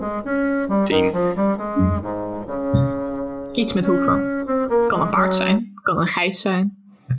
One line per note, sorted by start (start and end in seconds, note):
0.00 0.22 G#3
0.24 0.68 C#4
0.68 0.90 G3
0.90 1.12 D#3
1.12 1.35 F3
1.35 1.57 G3
1.57 2.01 G#3
2.01 2.46 G#2
2.46 3.81 C#3
3.81 4.46 C#4
4.46 4.68 C4
4.69 4.91 A#3
4.91 5.13 G#3
5.14 5.59 F#3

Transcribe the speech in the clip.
Tien. Iets met hoeven. Kan een paard zijn, kan een geit zijn.